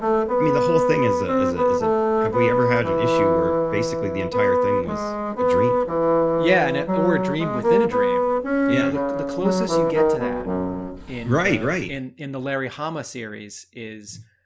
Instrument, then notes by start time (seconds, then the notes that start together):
bassoon
0.00 A3
0.27 B3
1.26 C4
1.56 B3
1.79 A3
2.31 B3
2.82 E3
4.31 B3
4.87 G#3
5.35 B3
5.86 E3
6.86 F#3
7.38 G#3
7.62 A#3
7.90 B3
8.43 C#4
8.92 C#3
9.42 F#3
9.67 E3
9.93 D#3
10.17 B2
10.45 F#2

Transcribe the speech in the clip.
I mean, the whole thing is a is a is a. Have we ever had an issue where basically the entire thing was a dream? Yeah, and a, or a dream within a dream. You Yeah. know, the, the closest you get to that in Right, uh, right. in in the Larry Hama series is